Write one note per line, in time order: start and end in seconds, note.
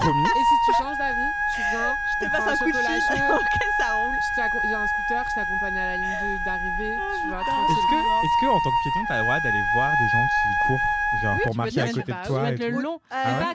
0.00 0.82 A#5
0.83 7.39 G#5
7.39 9.02 A#5
9.02 11.48 G#5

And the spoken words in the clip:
Promis. Et si tu changes d'avis, tu viens. Je te passe prend un coup de chocolat fil. chaud. ok, ça roule. J'ai un scooter, je t'accompagne à la ligne de- d'arrivée. Oh, tu vas tranquille. Est-ce que, est-ce que en tant que piéton, t'as le droit d'aller voir des gens qui courent, genre Oui, pour marcher à côté de toi le long, Ah pas à